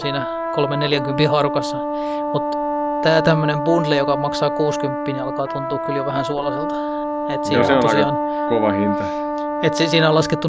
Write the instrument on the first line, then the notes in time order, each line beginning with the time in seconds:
trombone
0.00 E4
0.93 D4
5.44 E4
6.40 D4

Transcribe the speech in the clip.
siinä 340 harukassa. Mutta tämä tämmöinen bundle, joka maksaa 60, niin alkaa tuntua kyllä jo vähän suolaiselta. Et siinä Joo, se on tosiaan, aika kova hinta. Et siinä on laskettu